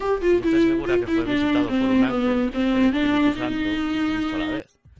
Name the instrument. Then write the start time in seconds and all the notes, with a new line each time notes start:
viola
0.00 G4
0.21 F4
0.42 E4
0.84 F4
1.07 E4
1.25 D4
1.68 C4
2.08 B3
2.53 C4
2.92 D4
3.35 D#4